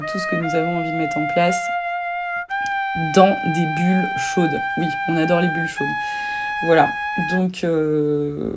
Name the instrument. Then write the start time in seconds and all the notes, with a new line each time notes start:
trumpet
0.00 D#5
0.42 F5
2.48 G5
5.75 G#5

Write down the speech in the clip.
tout ce que nous avons envie de mettre en place dans des bulles chaudes. Oui, on adore les bulles chaudes. Voilà, donc